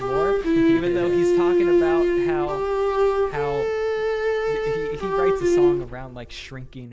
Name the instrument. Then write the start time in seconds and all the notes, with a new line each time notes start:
viola
0.00 G4
0.44 E4
0.82 F4
2.47 G4
3.33 A4
5.00 G4
5.40 F4